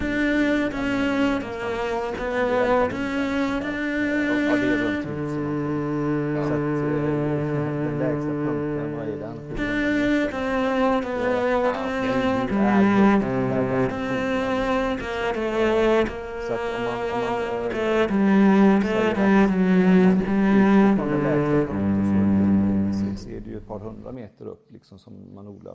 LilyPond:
\new Staff \with { instrumentName = "cello" } { \time 4/4 \tempo 4 = 83 d'4 cis'4 ais4 b4 | cis'4 d'2 d4~ | d1~ | d4~ d16 d'4 c'4 b8.~ |
b16 c'4 g4 c4 c'8.~ | c'8. ais8 a4 ais4.~ ais16~ | ais8 a8 g4 a8 g8 fis4 | g4 d4 g,2 | }